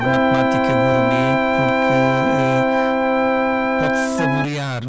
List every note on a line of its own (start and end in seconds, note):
0.00 4.45 C4
0.00 4.45 E4
0.00 4.45 C5
0.00 4.12 G5
4.17 4.45 G#5